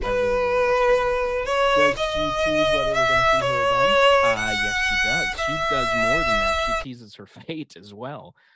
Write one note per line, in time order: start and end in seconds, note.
0.02 1.45 B4
1.45 1.94 C#5
1.96 2.94 D#5
2.94 3.41 E5
3.41 4.36 C#5
4.36 5.33 F#5
5.37 6.83 E5